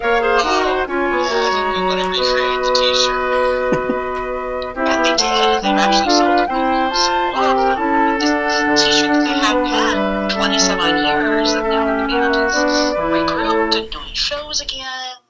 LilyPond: <<
  \new Staff \with { instrumentName = "flute" } { \time 4/4 \tempo 4 = 139 f''4 fis''4 gis''4 ais''4~ | ais''4 dis''2.~ | dis''2. e''4 | fis''4 g''4 f''4 g''4 |
a''4 g''4 a''4 fis''4~ | fis''2. e''4~ | e''4 fis''4 e''2 | fis''8 e''8 d''2 cis''4 | }
  \new Staff \with { instrumentName = "oboe" } { \time 4/4 cis''8 c''8 ais'8 c''8 cis''2~ | cis''4 b'2.~ | b'2. g'4 | c''4 b'4 a'8 b'8 c''4~ |
c''4. ais'8 a'2~ | a'2 b'2 | a'2~ a'8 b'8 a'8 g'8 | fis'2 b'4 a'4 | }
  \new Staff \with { instrumentName = "clarinet" } { \time 4/4 ais'8 gis'8 fis'4 f'4 fis'4~ | fis'1~ | fis'2. e'4 | a'4 d'8 e'8 f'4 e'4 |
f'4 g'4 e'4 d'4~ | d'1 | cis'4 d'2 cis'4~ | cis'4 d'4 e'2 | }
  \new Staff \with { instrumentName = "bassoon" } { \time 4/4 ais4 dis'4 cis'8 b8 ais8 gis8 | fis4 b2.~ | b2. c'8 b8 | a4 g4 d'4 c'4 |
f'4 c'4 cis'4 d'4 | d4 d'8 cis'8 b8 a8 g4~ | g8 fis8 e8 d8 a2 | ais4 b4 e4 a4 | }
>>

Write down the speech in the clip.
oh, yeah, I think we want to recreate the T-shirt." and they did, and they've actually sold a few, you know, some more of them. I mean, this, this T-shirt that they had had twenty some odd years, and now that the band has regrouped and doing shows again,